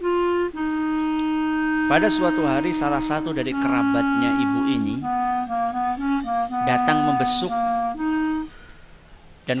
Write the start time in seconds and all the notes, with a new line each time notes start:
0.00 F4
0.53 D#4
3.49 C#4
4.99 B3
5.47 A#3
5.72 B3
5.96 C#4
6.23 A#3
6.48 B3
7.46 A#3
7.94 D#4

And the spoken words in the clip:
Pada suatu hari salah satu dari kerabatnya ibu ini datang membesuk dan